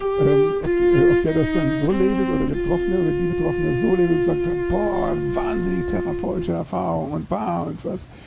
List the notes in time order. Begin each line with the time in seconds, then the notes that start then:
0.00 G4
0.65 F4
1.26 D#4
1.90 C4
2.53 F4